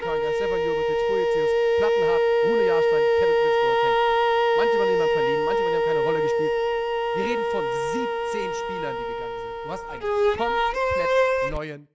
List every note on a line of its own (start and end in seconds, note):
0.00 10.00 A#4
10.00 10.37 G#4
10.37 10.74 A#4
10.74 11.51 C5